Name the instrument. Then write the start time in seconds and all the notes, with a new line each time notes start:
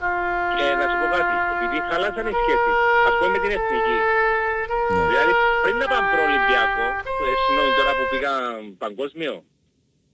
oboe
0.00 F4
2.32 A#4
3.55 A4
4.68 A#4
5.85 G4
7.05 C5